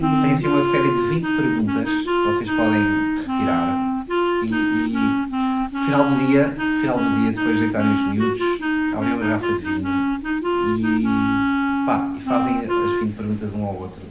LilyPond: \new Staff \with { instrumentName = "clarinet" } { \time 4/4 \tempo 4 = 147 c'4 f'2 dis'4 | cis'8 dis'8 f'4 dis'2 | c'2 f'4 dis'4 | cis'4 c'4 cis'2 |
dis'4 cis'4 dis'4 cis'4 | fis'8 f'8 dis'4 cis'8 dis'8 f'8 dis'8 | cis'4 dis'8 f'4 dis'8 cis'4~ | cis'2 c'4 f'4 | }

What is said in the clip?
tem assim uma série de 20 perguntas que vocês podem retirar e, e no final do dia, final do dia, depois de deitarem os miúdos, abrem uma garrafa de vinho e, pá, e fazem as 20 perguntas um ao outro.